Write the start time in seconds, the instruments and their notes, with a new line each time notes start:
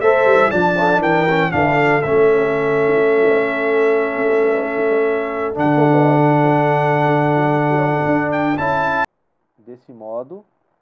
0.00 tuba A3, trombone A4, horn C5, trumpet E5
0.25 tuba G3
0.49 tuba F3, trombone D4, horn D5, trumpet A5
0.78 horn A4
1.00 tuba E3, horn A#4, trumpet G5
1.29 trombone C#4
1.51 tuba D3, trombone D4, horn A4, trumpet F5
2.01 tuba A3, trombone C#4, trumpet E5
5.54 tuba D3, trombone D4, trumpet F#5
8.06 tuba D4
8.32 trumpet G5
8.57 tuba C#4, trombone E4, trumpet A5